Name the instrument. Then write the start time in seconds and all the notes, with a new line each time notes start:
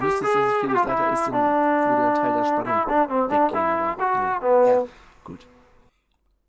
trombone
0.00 G4
0.22 G#4
0.68 G4
0.75 F4
0.88 E4
1.32 D4
2.65 E4
2.88 D4
3.09 C4
3.29 D4
3.54 E4
3.99 F#4
4.41 B3